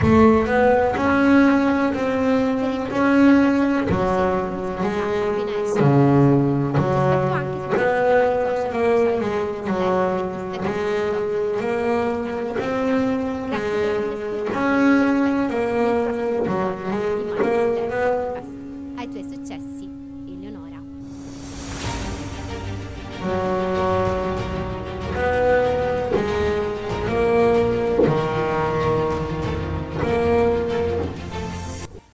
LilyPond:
\new Staff \with { instrumentName = "double bass" } { \time 4/4 \tempo 4 = 62 a8 b8 cis'4 c'4 cis'4 | fis4 gis4 cis4 fis4 | b4 ais8 gis8 fis4 gis4 | ais4 c'4 gis4 cis'4 |
ais4 fis8 gis8 ais8 b8 cis'4~ | cis'1 | fis2 b4 gis4 | ais4 dis2 ais4 | }